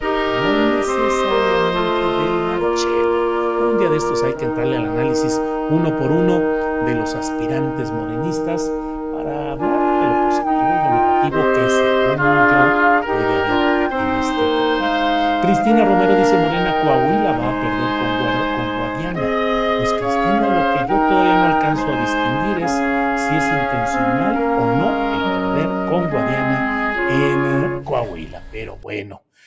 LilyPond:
<<
  \new Staff \with { instrumentName = "flute" } { \time 4/4 \tempo 4 = 69 dis''2. d''4~ | d''4 g''2.~ | g''2. gis''4 | g''4 dis''4 f''4 g''4~ |
g''4 f''2 g''4 | gis''2 dis''4 f''4 | g''4 gis''4 f''2~ | f''4 dis''2 cis''4 | }
  \new Staff \with { instrumentName = "oboe" } { \time 4/4 ais'4 c''2 ais'4~ | ais'1~ | ais'1~ | ais'4 c''4 f'4 ais'4 |
c''2 ais'2 | c''2 dis''4 cis''8 c''8 | ais'4 c''4 gis'2 | ais'2 gis'2 | }
  \new Staff \with { instrumentName = "clarinet" } { \time 4/4 g'2 f'2~ | f'4 dis'2.~ | dis'2. f'4 | dis'8 f'8 g'4 gis'4 g'8 f'8 |
dis'2 d'4 dis'4~ | dis'2 gis'2 | dis'2 cis'2~ | cis'2 c'4 f'4 | }
  \new Staff \with { instrumentName = "bassoon" } { \time 4/4 dis'8 d'8 c'8 ais8 a4 ais4~ | ais4 dis2.~ | dis2. d'4 | dis'4 c'4 d'4 dis'8 d'8 |
c'8 ais8 gis4 ais4 dis4 | gis2 c'4 cis'4 | dis'4 gis4 cis4 cis'8 c'8 | ais8 gis8 fis4 gis4 cis4 | }
>>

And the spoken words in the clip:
no necesariamente del Marchelo. Un día de estos hay que entrarle al análisis uno por uno de los aspirantes morenistas para hablar de lo positivo y lo negativo que según yo puede haber en este terreno. Cristina Romero dice Morena, Coahuila va a perder con, con Guadiana. Pues Cristina, lo que yo todavía no alcanzo a distinguir es si es intencional o no el perder con Guadiana en eh, Coahuila. Pero bueno,